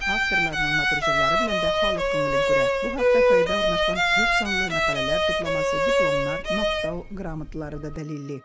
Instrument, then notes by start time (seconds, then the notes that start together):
violin
0.00 G5
0.52 F#5
1.01 E5
1.47 D#5
1.97 C#5
2.97 B4
3.46 D#5
3.95 F5
4.44 F#5
4.70 E5
4.94 D#5
5.44 C#5
6.44 D#5